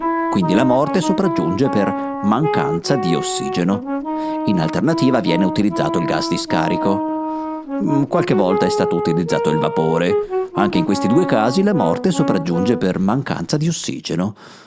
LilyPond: \new Staff \with { instrumentName = "saxophone" } { \time 4/4 \tempo 4 = 149 e'4 dis'4 cis'8 dis'8 e'4 | cis'2 gis'4 fis'4~ | fis'4 b8 cis'8 dis'2 | e'4 dis'4 e'2 |
dis'2. cis'8 dis'8 | f'8 fis'8 gis'2 ais'4~ | ais'4 gis'8 fis'8 f'8 dis'8 cis'4~ | cis'4 b4 cis'4 b4 | }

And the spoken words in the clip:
Quindi la morte sopraggiunge per mancanza di ossigeno. In alternativa viene utilizzato il gas di scarico. Mm, qualche volta è stato utilizzato il vapore. Anche in questi due casi la morte sopraggiunge per mancanza di ossigeno.